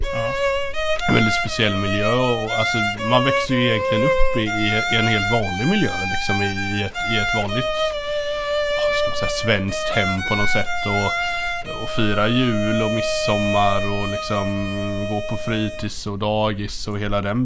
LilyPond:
\new Staff \with { instrumentName = "violin" } { \time 4/4 \tempo 4 = 121 cis''4. dis''8 f''4 dis''4~ | dis''4 f''4 cis''4 c''4~ | c''4 f''2 g''4~ | g''2 f''4 dis''4 |
d''2.~ d''8 dis''8 | f''8 fis''4 f''2 dis''8~ | dis''1~ | dis''1 | }